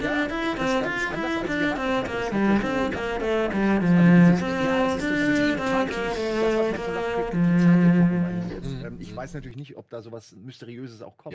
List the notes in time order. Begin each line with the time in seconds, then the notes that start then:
0.00 D4
0.29 E4
0.56 C4
0.84 F4
1.14 E4
1.47 D4
1.76 C4
2.06 A#3
2.31 G3
2.62 C4
2.94 A#3
3.20 A3
3.53 G3
3.80 F3
4.40 C4
5.00 D4
5.58 C4
5.89 A#3
6.16 A3
6.75 A#3
7.32 F3